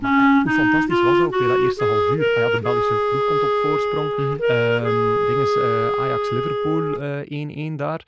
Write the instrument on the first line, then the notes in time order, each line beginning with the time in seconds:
clarinet
0.02 C#4
0.45 D#4
0.88 F4
1.29 F#4
1.76 G#4
2.17 A#4
2.62 G#4
4.38 A#4
4.82 G#4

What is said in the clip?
Maar eh, hoe fantastisch was dat ook weer, dat eerste half uur? Ah ja, de Belgische ploeg komt op voorsprong. Mhm. Ehm dinges, eh, Ajax-Liverpool eh, 1-1 daar.